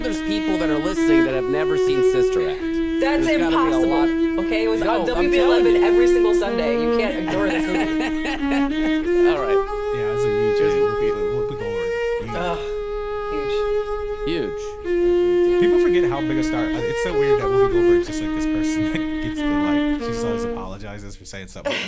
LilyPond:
\new Staff \with { instrumentName = "viola" } { \time 4/4 \tempo 4 = 93 dis'4. e'8 fis'2 | e'1 | f'2 ais4 dis'4~ | dis'4 cis'8 dis'8 f'8 g'8 gis'4~ |
gis'2 ais'4 gis'4~ | gis'2. f'4~ | f'4 dis'4 ais'8 gis'8 g'8 f'8 | dis'2 d'4 ais4 | }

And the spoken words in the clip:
there's people that are listening that have never seen Sister Act. That's There's be a impossible. lot- Okay, it was No, on I'm WB11 every single Sunday. You can't ignore this movie. All right. Yeah, it's a huge Here's hit. Whoopi, Whoopi Goldberg. Huge. Ugh, huge. Huge. Every day. People forget how big a star. uh, It's so weird that Whoopi Goldberg's just like this person that gets to like. She just always apologizes for saying something